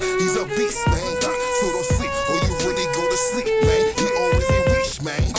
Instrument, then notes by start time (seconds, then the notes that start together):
violin
0.00 F#4
0.48 G#4
0.74 A#4
1.01 B4
1.98 C#5
2.49 B4
3.44 A4
3.94 B4
4.39 C5